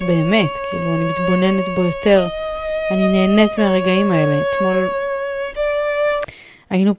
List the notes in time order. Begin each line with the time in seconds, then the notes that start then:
0.00 C#5
2.14 D#5
3.57 C#5
5.55 D5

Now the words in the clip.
באמת, כאילו, אני מתבוננת בו יותר. אני נהנית מהרגעים האלה. אתמול היינו